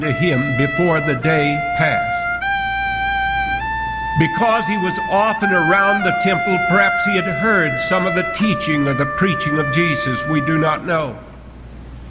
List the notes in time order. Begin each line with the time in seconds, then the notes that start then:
0.01 E5
1.22 F5
2.41 G5
3.60 A5
5.40 G5
6.00 F5
7.17 E5
8.41 D5